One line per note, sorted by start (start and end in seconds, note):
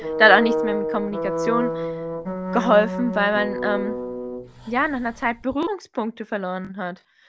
0.00 1.10 D#3
1.10 2.21 E3
2.24 3.31 F#3
3.31 4.42 B2